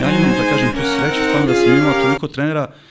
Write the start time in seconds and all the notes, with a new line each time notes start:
0.00 F#3 D#4 C5 G#5
0.39 G#3
0.71 A#3 C#4 A#4 F#5
1.09 C4 D#4
1.45 C#4 F4 G#4 F5
1.81 G4 A#4